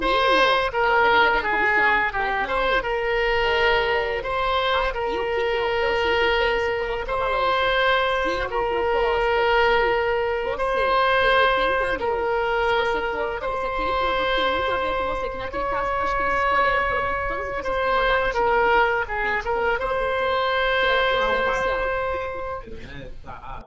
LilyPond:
\new Staff \with { instrumentName = "oboe" } { \time 4/4 \tempo 4 = 85 c''4 ais'4 gis'4 g'8 c''8 | ais'2 c''4 ais'4~ | ais'2 c''2 | ais'2. c''4~ |
c''4 ais'2 c''4~ | c''2 cis''2~ | cis''4 c''4 ais'4 gis'8 ais'8 | c''1 | }